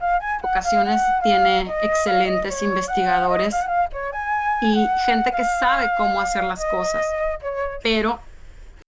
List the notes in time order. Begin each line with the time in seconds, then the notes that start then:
0.00 F5
0.19 G#5
0.41 F#5
0.64 F5
0.84 F#5
1.21 F5
1.66 D#5
2.06 F5
2.25 D#5
2.48 C#5
2.87 F#5
3.28 D#5
3.51 F5
3.61 F5 F#5
3.92 C#5
4.12 G#5
4.74 F#5
5.32 F5
6.56 D#5
7.41 C#5